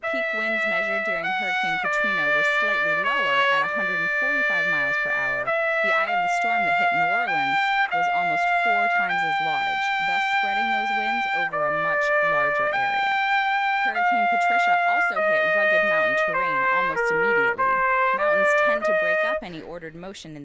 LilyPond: \new Staff \with { instrumentName = "trumpet" } { \time 4/4 \tempo 4 = 99 e''2 fis''4 d''4~ | d''4 cis''4 d''2~ | d''4 e''4 f''2 | g''4 f''2 g''4~ |
g''2. d''4~ | d''4 g''2 f''4~ | f''4 dis''2 c''4 | ais'4 c''4 d''4 dis''4 | }